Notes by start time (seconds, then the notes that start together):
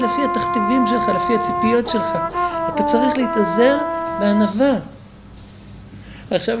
0.00 F4
1.87 E4
2.32 F4
2.51 E4
2.73 D4
3.19 E4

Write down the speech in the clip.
לפי התכתיבים שלך, לפי הציפיות שלך. אתה צריך להתאזר בענווה. עכשיו